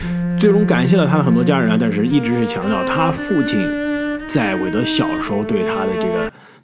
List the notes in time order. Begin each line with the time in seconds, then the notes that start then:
0.01 F3
2.10 A#3
2.62 C4
3.16 D4
4.19 D#4
5.25 A3